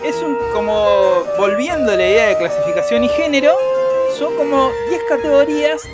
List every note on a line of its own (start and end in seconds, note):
0.00 0.83 A#4
0.83 1.24 C5
1.25 1.67 D5
1.69 2.48 D#5
2.48 3.31 D5
3.33 4.17 C5
4.17 5.83 A#4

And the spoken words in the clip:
es un como volviendo a la idea de clasificación y género, son como 10 categorías